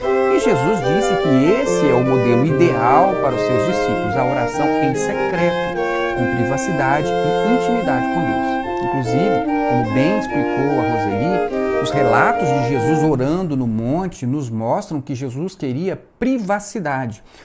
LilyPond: <<
  \new Staff \with { instrumentName = "flute" } { \time 4/4 \tempo 4 = 146 e''4 f''4 g''8 f''8 e''4 | d''2 c''4. d''8 | dis''4 f''2 g''4 | gis''2 g''2~ |
g''4 f''2 g''4~ | g''4 a''4 f''4 g''4 | gis''2 g''4 f''4 | dis''4 f''2 g''4 | }
  \new Staff \with { instrumentName = "violin" } { \time 4/4 c''2 d''4. c''8~ | c''4 b'4 g'2 | c''2 ais'2 | gis'8 ais'8 c''4 cis''4 c''4~ |
c''1~ | c''2 a'4 ais'4 | c''4 ais'2~ ais'8 gis'8 | g'4 c''4 ais'2 | }
  \new Staff \with { instrumentName = "horn" } { \time 4/4 g'4 a'4 g'4. a'16 ais'16 | a'4 g'8 f'8 dis'2~ | dis'2 d'4 dis'4 | c'4 f'2. |
e'4 a'2 e'4~ | e'4 f'4 c'4 d'4 | dis'4 f'4 dis'4 d'4 | dis'2 d'4 ais4 | }
  \new Staff \with { instrumentName = "tuba" } { \time 4/4 c'4 a4 b4 c'4 | f4 g4 c4 c'8 ais8 | gis8 g8 gis8 f8 ais4 dis4 | gis8 g8 f4 ais4 c'4~ |
c'4 f2 c'4~ | c'4 f'4 dis'4 d'4 | c'4 d'4 dis'4 ais4 | c'8 ais8 gis4 ais4 dis4 | }
>>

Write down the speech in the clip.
E Jesus disse que esse é o modelo ideal para os seus discípulos, a oração em secreto, com privacidade e intimidade com Deus. Inclusive, como bem explicou a Roseli, os relatos de Jesus orando no monte nos mostram que Jesus queria privacidade,